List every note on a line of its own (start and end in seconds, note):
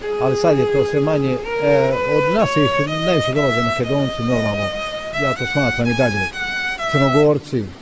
0.01 1.44 G#4
1.44 1.91 A#4
1.91 2.38 B4
2.39 2.87 C#5
2.87 3.34 D#5
3.35 3.82 E5
3.83 5.13 D#5
5.13 5.35 E5
5.35 5.83 F#5
5.84 6.32 G#5
6.32 6.77 F#5
6.77 7.25 E5